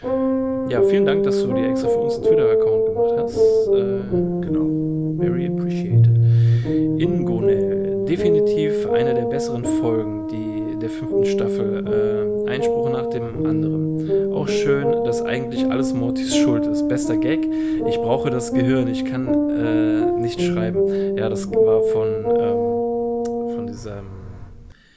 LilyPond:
\new Staff \with { instrumentName = "tuba" } { \time 4/4 \tempo 4 = 81 c'4 g4 c'8 ais8 a4 | ais8 a8 g8 f8 dis4 f4 | ais,4 dis8 f8 g4 gis4 | ais4 dis'2 g4 |
gis4 ais4 dis4 g8 gis8 | ais4 c'4 d'4 dis'4 | ais4 c'4 d'8 dis'8 f'8 f8 | g4 a4 ais2 | }